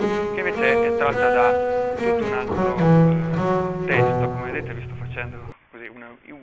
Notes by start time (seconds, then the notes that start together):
0.00 G#3
0.55 A#3
1.12 B3
1.98 A#3
2.20 G#3
2.55 F#3
2.79 E3
3.36 F#3
3.95 B2